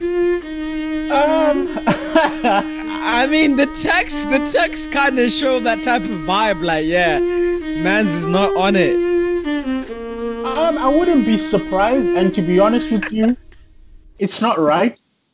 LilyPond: \new Staff \with { instrumentName = "viola" } { \time 4/4 \tempo 4 = 146 f'4 dis'2 cis'4 | dis'1~ | dis'2 d'4 dis'4~ | dis'1~ |
dis'4 f'4. dis'4 d'8 | g'4 f'2 d'8 c'8 | ais2 dis'2~ | dis'4 f'4 dis'2 | }